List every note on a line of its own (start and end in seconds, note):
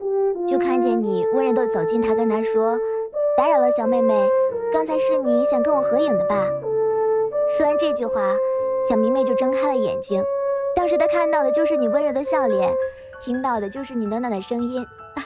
0.00 0.34 G4
0.34 1.02 F4
1.02 3.11 A4
3.13 3.82 D5
3.82 4.51 C5
4.51 4.86 A#4
4.89 5.24 C5
5.24 6.62 D5
6.62 7.31 A4
7.31 8.01 D5
8.02 10.08 C5
10.08 10.77 C#5
10.80 12.19 D5
12.23 12.93 C5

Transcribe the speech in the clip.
就看见你温柔的走近，她跟她说：“打扰了，小妹妹，刚才是你想跟我合影的吧？”说完这句话，小迷妹就睁开了眼睛，当时她看到的就是你温柔的笑脸，听到的就是你暖暖的声音。